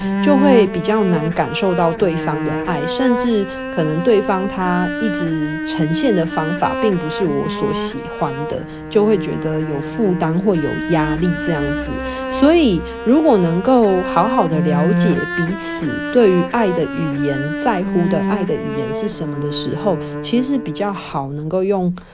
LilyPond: \new Staff \with { instrumentName = "cello" } { \time 4/4 \tempo 4 = 91 g4 a4 ais4 dis4 | b4 c'2 d'4 | dis'4. d'8 c'8 ais8 gis4 | ais4 dis2. |
dis'4 d'4 c'4 ais4~ | ais4 c'4 f4 f'8 e'8 | d'8 c'8 b8 cis'8 d'4 g4 | a4 d2. | }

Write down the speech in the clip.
就会比较难感受到对方的爱，甚至可能对方他一直呈现的方法并不是我所喜欢的，就会觉得有负担或有压力这样子。所以，如果能够好好的了解彼此对于爱的语言，在乎的爱的语言是什么的时候，其实比较好能够用